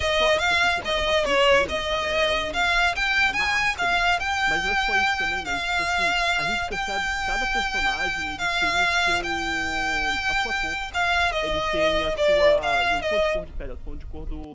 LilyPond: \new Staff \with { instrumentName = "violin" } { \time 4/4 \tempo 4 = 143 dis''4 f''4 dis''4 cis''4 | dis''2 f''4 g''4 | gis''4 f''4 g''2~ | g''4 f''2. |
g''1 | f''2 g''2~ | g''2 f''4 dis''4~ | dis''4 d''4 f''4 dis''4 | }